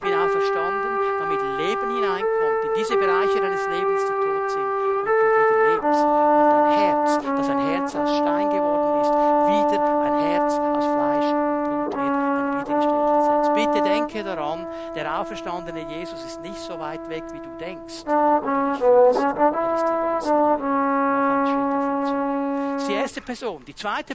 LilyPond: \new Staff \with { instrumentName = "trombone" } { \time 4/4 \tempo 4 = 83 g'2. a'4 | g'2. a'4 | d'2 cis'4 d'4~ | d'1~ |
d'8 cis'4 d'2 e'8~ | e'1~ | e'4 d'8 cis'8 b8 cis'16 d'16 e'4 | d'8 cis'2.~ cis'8 | }